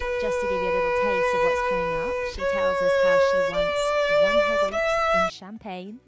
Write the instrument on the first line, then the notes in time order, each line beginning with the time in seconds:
violin
0.00 B4
2.38 C#5
3.53 D5
4.71 E5